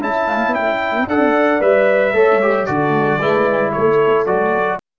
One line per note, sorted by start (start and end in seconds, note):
0.00 1.06 C#4
0.00 1.07 E4
0.00 0.27 E5
0.00 0.54 A5
0.27 0.53 F5
0.54 1.08 E5
0.54 1.07 G5
1.07 1.60 D4
1.07 1.60 A4
1.07 2.14 D5
1.07 1.61 F#5
1.60 2.12 G3
1.60 2.13 B4
1.60 2.65 E5
2.12 2.65 A3
2.12 2.40 A4
2.12 2.67 C#5
2.42 2.66 G4
2.65 3.20 D3
2.65 3.19 F#4
2.65 3.18 A4
2.65 3.71 D5
3.18 3.73 G#3
3.18 4.26 E4
3.18 3.71 B4
3.71 4.26 A3
3.71 4.78 A4
3.71 4.25 C#5
4.26 4.79 F#3
4.26 4.79 F#4
4.26 4.79 D5